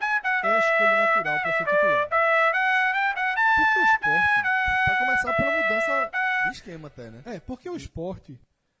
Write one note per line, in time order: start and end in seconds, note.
0.00 0.21 G#5
0.23 0.43 F#5
0.43 1.24 E5
1.24 1.44 F#5
1.44 1.65 E5
1.66 2.08 D5
2.11 2.53 E5
2.53 2.93 F#5
2.93 3.14 G5
3.16 3.36 F#5
3.36 3.99 A5
4.01 4.43 G#5
4.43 5.25 F#5
5.25 6.10 E5
6.12 6.55 F#5